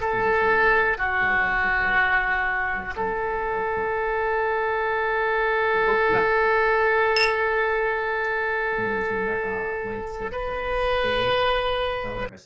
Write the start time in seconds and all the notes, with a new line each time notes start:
0.00 A4
0.97 F#4
2.96 A4
10.31 B4